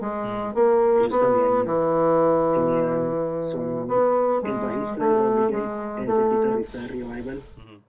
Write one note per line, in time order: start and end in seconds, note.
0.00 0.54 G#3
0.54 1.09 A#3
1.10 1.65 B3
1.65 3.86 E3
3.88 4.42 B3
4.42 4.97 G#3
4.98 5.51 A3
5.51 6.06 G#3
6.06 6.61 A3